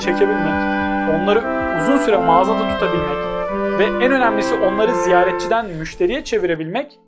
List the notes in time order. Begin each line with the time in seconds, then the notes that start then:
0.00 G3 D4 B4 G5
1.40 C4 E4 G4 E5
1.74 B3 D4
2.07 A3 C4 C5 F5
2.43 G3 E5
2.77 F3 A4 D5
3.46 G3 G4 B4
3.81 F4
4.16 C3 E4 G4 C5
4.83 F3 F4 A4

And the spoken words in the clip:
çekebilmek, onları uzun süre mağazada tutabilmek ve en önemlisi onları ziyaretçiden müşteriye çevirebilmek